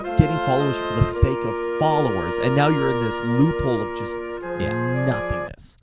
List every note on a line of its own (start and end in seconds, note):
0.00 5.45 F4
0.00 1.12 C5
0.00 0.58 F5
0.06 1.13 A3
0.58 1.13 D#5
1.12 4.40 A#3
1.12 4.40 A#4
1.12 4.41 D5
4.41 5.48 F3
4.41 5.48 G#4
4.41 4.93 C5
4.93 5.48 D5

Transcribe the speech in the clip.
getting followers for the sake of followers and now you're in this loophole of just Yeah. nothingness.